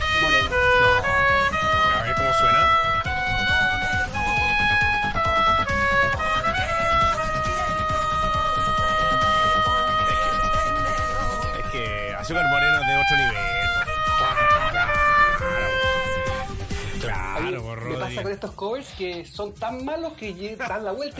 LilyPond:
\new Staff \with { instrumentName = "oboe" } { \time 4/4 \tempo 4 = 117 dis''4 b'4 cis''4 dis''4 | e''2 fis''2 | gis''2 e''4 cis''4 | dis''8 e''16 fis''16 e''4 dis''2~ |
dis''1~ | dis''1 | f''4 g''4 f''4 dis''4 | d''8 dis''16 f''16 d''4 c''2 | }